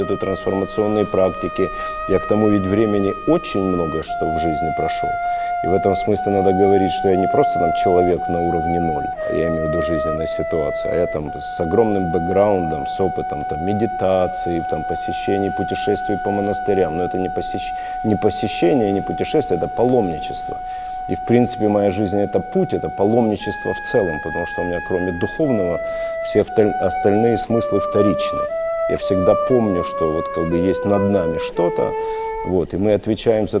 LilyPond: \new Staff \with { instrumentName = "flute" } { \time 4/4 \tempo 4 = 59 dis''1 | f''2 fis''4 f''4 | fis''4 dis''4 e''4 fis''4~ | fis''1~ |
fis''1~ | fis''2. gis''4~ | gis''4 e''4 fis''4 d''4 | e''8 d''8 cis''4 b'4 a'4 | }